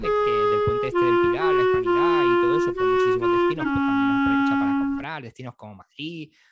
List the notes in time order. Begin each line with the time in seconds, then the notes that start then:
0.02 G#4
0.92 F4
1.37 F#4
1.83 F4
2.74 F#4
3.19 F4
3.56 D#4
3.63 C#4